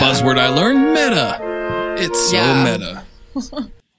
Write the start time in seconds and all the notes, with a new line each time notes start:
0.00 C#4 G#4 C#5 F5
0.38 B3
0.70 A#3 A#4 F#5
1.05 F5
1.37 A3 F4 C5 D#5
2.08 A#3 A#4 C#5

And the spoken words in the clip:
buzzword I learned: meta. It's so Yeah. meta.